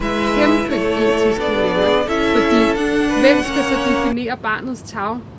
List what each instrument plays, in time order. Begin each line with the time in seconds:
0.00 cello G#3, viola E4, violin B4 E5
0.67 cello A3, violin A4 C#5
1.37 cello B3, viola D4, violin D5
1.73 violin G#4
2.05 cello C#4, viola E4, violin A4 E5
2.75 cello D4, viola D4, violin F#5
3.08 violin B4
3.42 cello A#3, viola C#4, violin C#5